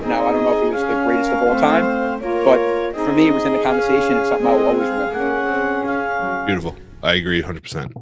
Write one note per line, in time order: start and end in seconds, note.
0.00 0.72 C4
0.00 0.74 D#4
0.00 1.08 G#4
0.00 0.71 D#5
0.71 1.45 C#4
0.71 1.47 C#4
0.71 2.18 F5
1.08 1.45 A#4
1.47 2.21 A3
1.47 2.20 C4
1.47 2.20 C5
2.20 2.92 A#3
2.20 2.92 F4
2.20 2.93 A#4
2.20 2.93 C#5
2.92 3.65 C4
2.92 3.64 D#4
2.92 6.59 G#4
2.92 3.66 D#5
3.64 4.37 C#4
3.64 4.38 C#4
3.64 4.39 F5
4.37 5.12 G#3
4.37 5.11 C4
4.37 4.76 D#5
4.77 5.12 F5
5.12 5.45 A#3
5.12 6.59 C#4
5.12 5.84 F#5
5.45 5.82 C4
5.84 6.20 C#4
5.84 6.57 F5
6.20 6.56 F#3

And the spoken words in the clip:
Now I don't know if it was the greatest of all time, but for me, it was in the conversation and something I'll always remember. Beautiful. I agree 100%.